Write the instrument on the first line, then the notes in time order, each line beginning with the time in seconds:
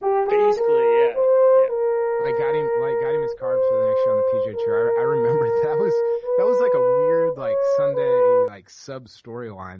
horn
0.01 G4
0.27 G#4
0.57 A#4
1.14 C5
1.68 A#4
3.40 C5
4.53 A#4
6.22 B4
7.36 C#5
7.93 B4